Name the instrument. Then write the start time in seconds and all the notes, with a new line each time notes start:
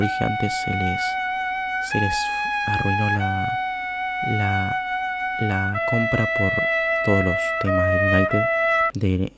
trumpet
0.00 F#5
1.90 G#5
3.19 F#5
5.74 E5
7.65 D#5
8.29 E5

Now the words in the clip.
dije antes, se les, se les arruinó la, la, la compra por todos los temas del United de,